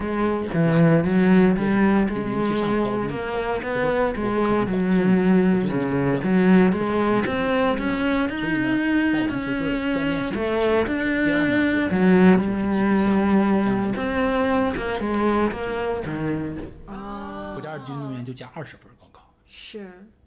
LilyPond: \new Staff \with { instrumentName = "cello" } { \time 4/4 \tempo 4 = 116 gis4 e4 fis4 g4 | gis2 ais4 b4 | gis4 fis2 cis4 | fis4 gis4 c'4 cis'4 |
dis'2 cis'2 | a4 d'2 fis4 | g2. c'4~ | c'8 ais8 gis4 ais4 dis4 | }